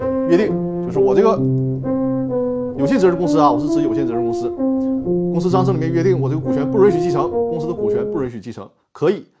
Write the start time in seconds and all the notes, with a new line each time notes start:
0.00 C4
0.47 F3
0.94 G3
1.36 C3
1.83 C4
2.29 B3
2.78 C#4
3.22 D4
3.66 E4
4.12 F4
4.57 C4
5.04 F3
5.49 C3
6.45 C4
6.87 F4
7.31 A#3
7.76 G#3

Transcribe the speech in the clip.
约定就是我这个有限责任公司啊，我是指有限责任公司。公司章程里面约定，我这个股权不允许继承，公司的股权不允许继承，可以。